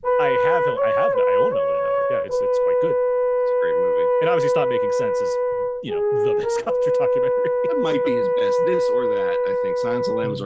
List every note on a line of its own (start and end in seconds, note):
0.03 0.76 B4
0.76 1.14 C#5
1.14 1.51 B4
1.51 2.27 C#5
2.29 5.88 B4
5.88 6.43 G#4
6.43 6.62 A#4
6.66 10.44 B4